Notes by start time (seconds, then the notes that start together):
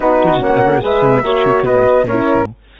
0.00 B3 D#4 F#4 B4
0.39 A#3 C#4 F#5
0.80 G#3 G#4 B4 E5
1.23 A#3 F#4 C#5
1.64 B3 B4 D#5
2.06 C#4 E4 A#4 C#5